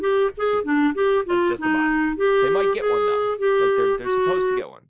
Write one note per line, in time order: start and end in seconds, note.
0.00 0.31 G4
0.37 0.63 G#4
0.63 0.94 D4
0.94 1.24 G4
1.25 1.56 F4
1.58 2.16 D#4
2.16 2.77 G4
2.78 3.38 G#4
3.38 3.99 G4
4.01 4.62 F#4